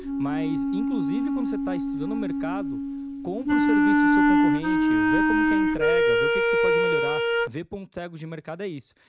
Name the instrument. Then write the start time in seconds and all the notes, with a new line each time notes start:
clarinet
0.00 C#4
3.46 D4
4.60 D#4
5.78 A#4